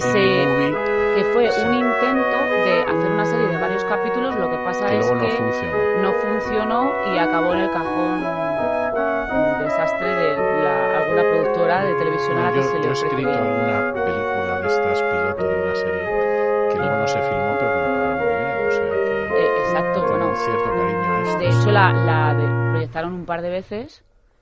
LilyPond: <<
  \new Staff \with { instrumentName = "trumpet" } { \time 4/4 \tempo 4 = 84 dis''4 e''4 fis''8 e''8 dis''4 | cis''2 dis''2~ | dis''4. e''8 fis''8 gis''4.~ | gis''8 fis''4 e''4 dis''4. |
cis''2~ cis''8 f''4 fis''8~ | fis''8 f''4 dis''2 f''8~ | f''2~ f''8 dis''4. | cis''4 c''4 ais'2 | }
  \new Staff \with { instrumentName = "horn" } { \time 4/4 b'2 cis''4. b'8~ | b'4 ais'4 b'2~ | b'2.~ b'8 e''8~ | e''4 dis''4 cis''4. c''8~ |
c''8 gis'2 cis''4.~ | cis''2~ cis''8 c''4 cis''8~ | cis''2. c''4~ | c''8 ais'4 a'8 f'2 | }
  \new Staff \with { instrumentName = "trombone" } { \time 4/4 fis'4 gis'4 fis'4. gis'16 a'16 | gis'4 fis'2. | gis'4 fis'4. e'8 fis'8 e'8 | dis'8 cis'8 dis'8 e'8 gis'8 a'4 gis'8 |
fis'8 f'2 gis'4 fis'8~ | fis'8 gis'4 ais'4 gis'4.~ | gis'4. ais'4. f'4~ | f'4.~ f'16 dis'16 cis'2 | }
  \new Staff \with { instrumentName = "tuba" } { \time 4/4 b4 gis4 ais4 b4 | e4 fis4 b2 | gis8 ais8 b8 cis'8 dis'8 e'8 dis'8 cis'8 | b8 ais8 c'8 cis'4 fis4 gis8~ |
gis8 cis2 b4 ais8~ | ais8 gis4 fis4 gis4 cis8~ | cis8 cis'8 c'8 ais8 gis8 g8 a8 f8 | ais4 f4 ais,2 | }
>>